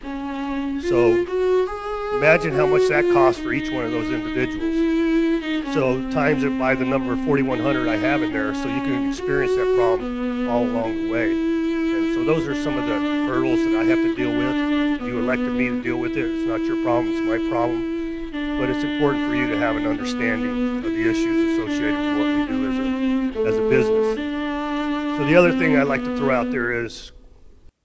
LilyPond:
\new Staff \with { instrumentName = "viola" } { \time 4/4 \tempo 4 = 72 cis'4 f'8 fis'8 gis'4 fis'8 f'8 | dis'4. e'4 dis'16 cis'16 c'4~ | c'4 dis'4 cis'4 fis'4 | b4 e'2 d'4 |
e'4 d'4 b4 e'4~ | e'2 d'2 | b4 e'4 d'4 c'4 | a4 d'4. c'8 b4 | }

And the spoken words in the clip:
So imagine how much that costs for each one of those individuals. So times it by the number of 4,100 I have in there, so you can experience that problem all along the way. And so those are some of the hurdles that I have to deal with. You elected me to deal with it. It's not your problem, it's my problem. But it's important for you to have an understanding of the issues associated with what we do as a, as a business. So the other thing I like to throw out there is